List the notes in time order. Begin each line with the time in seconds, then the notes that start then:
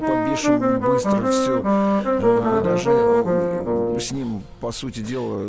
0.00 D#4
0.42 D4
0.59 C4
0.80 B3
1.04 G3
1.21 C4
1.63 G3
2.04 C4
2.21 A#3
2.43 A3
2.62 F3
2.84 A#3
3.23 F3
3.63 A#2